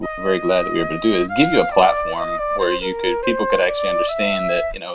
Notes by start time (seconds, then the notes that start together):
0.01 D#5
1.29 F5
1.71 D5
2.17 D#5
2.39 D5
2.58 C5
2.80 A#4
3.22 C5
3.67 D5
4.08 E5